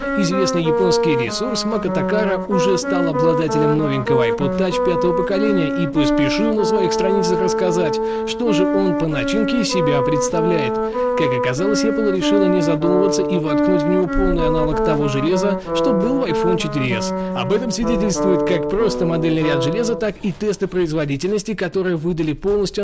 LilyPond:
\new Staff \with { instrumentName = "bassoon" } { \time 4/4 \tempo 4 = 96 cis'8 c'8 ais4 gis4 fis4 | b8 cis'8 b8 a8 gis8 ais8 fis8 b8~ | b8 cis'4 d'4 a4.~ | a4. d'4 cis'4 b8~ |
b8 a4 b4 cis'4 d'8~ | d'8 d4 d'4 cis'8 b8 a8 | gis8 fis8 e4 a8 gis8 fis4~ | fis8 e8 d4 b,4 e4 | }